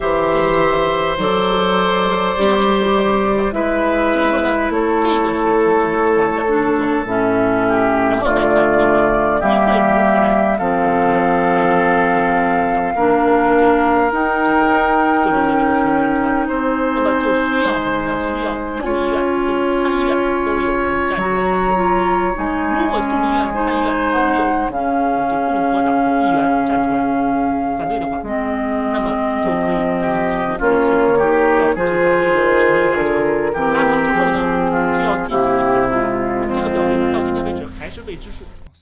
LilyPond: <<
  \new Staff \with { instrumentName = "flute" } { \time 4/4 \tempo 4 = 51 e''4 d''2 e''4 | cis''2 e''4 d''4 | e''4 f''2. | g''2 gis''2~ |
gis''2 ais''4 gis''4~ | gis''8 fis''8 f''2. | dis''2 cis''4 c''4 | ais'4 gis'4 g'8 f'4. | }
  \new Staff \with { instrumentName = "oboe" } { \time 4/4 c''2. b'4 | a'2~ a'8 g'8 f'4 | g'4 a'2 ais'4~ | ais'2 c''2 |
cis''1 | c''4 gis'2.~ | gis'4. g'8 f'8 g'8 gis'4~ | gis'8 g'4 f'8 e'4 c'4 | }
  \new Staff \with { instrumentName = "clarinet" } { \time 4/4 g'4 a'4 g'4 e'4~ | e'4. d'8 cis'4 a4 | ais4 c'2 d'4 | dis'1 |
f'2 fis'8 f'8 dis'8 cis'8 | dis'4 cis'2. | c'2 cis'8 dis'8 f'4~ | f'8 c'4. ais8 gis4. | }
  \new Staff \with { instrumentName = "bassoon" } { \time 4/4 e4 fis4 g4 gis4 | a2 a,4 d4 | g4 f2 ais4 | dis'4 cis'4 c'4 gis4 |
cis'2 fis4 gis4~ | gis4 cis2. | gis4 f4 ais4 f8 dis8 | d8 e8 f4 c4 f,4 | }
>>